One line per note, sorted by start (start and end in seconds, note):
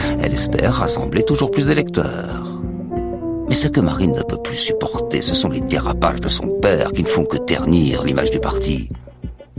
0.00 0.57 D4
0.57 0.82 C4
0.82 1.11 A#3
1.13 1.42 A3
1.42 1.71 G3
1.71 2.89 F3
2.91 3.20 F4
3.20 3.45 E4
3.45 3.75 D4
3.78 4.06 C4
4.06 4.65 A#3
4.65 4.94 A3
4.94 5.24 A#3
5.26 5.83 C4
5.83 6.41 F3
6.43 7.02 G3
7.03 7.32 A3
7.32 7.56 B3
7.56 7.85 C4
7.90 8.18 B3
8.18 8.47 A3
8.50 8.76 G3